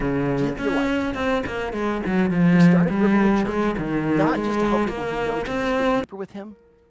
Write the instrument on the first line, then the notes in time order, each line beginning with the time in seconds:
cello
0.00 C#3
0.57 C#4
1.14 C4
1.46 A#3
1.73 G#3
2.05 F#3
2.30 F3
2.90 G3
3.46 G#3
3.78 D#3
4.35 G#3
4.88 A#3
5.46 C4